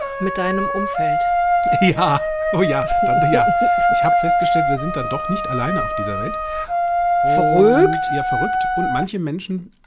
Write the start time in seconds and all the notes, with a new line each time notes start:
0.00 C#5
0.94 F5
1.93 D#5
2.87 F5
4.76 D#5
6.67 F5
7.61 F#5